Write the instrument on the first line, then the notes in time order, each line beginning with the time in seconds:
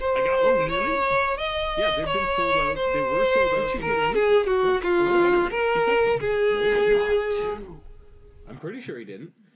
violin
0.00 C5
0.69 C#5
1.37 D#5
2.06 C#5
2.75 C5
3.81 A#4
4.14 G#4
4.46 F#4
4.82 F4
5.50 A#4
6.20 G#4